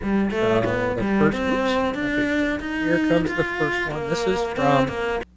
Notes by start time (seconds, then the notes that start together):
0.02 G3
0.30 A3
0.65 B3
1.00 G3
1.32 C4
1.94 D4
2.60 D#4
3.27 F4
3.91 A#3
4.56 C4
4.87 A#3